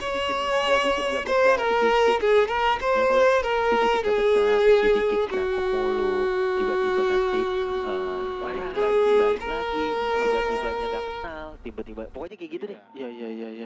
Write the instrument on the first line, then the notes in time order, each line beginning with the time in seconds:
violin
0.00 C#5
1.26 C5
1.57 A#4
2.20 G#4
2.48 A#4
2.80 C5
3.42 A#4
4.03 G#4
5.30 F#4
8.74 G#4
9.40 A#4